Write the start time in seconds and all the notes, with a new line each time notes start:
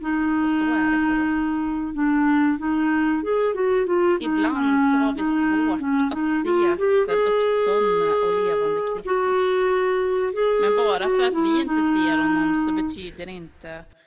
0.00 D#4
1.93 D4
2.58 D#4
3.23 G#4
3.54 F#4
3.86 F4
4.20 D#4
4.51 C#4
5.15 D#4
5.79 C#4
6.11 D#4
6.43 F4
6.77 G4
7.06 G#4
9.05 F#4
10.33 G#4
10.99 F#4
11.32 E4
11.64 D#4